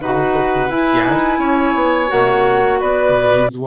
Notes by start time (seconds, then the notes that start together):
0.00 D#4 F#4 B4 F#5
0.69 E4 G#5
1.06 D#4
1.38 C#4 C#5
1.74 B3
2.07 A#3 F#4 F#5
2.80 B3 B4 D5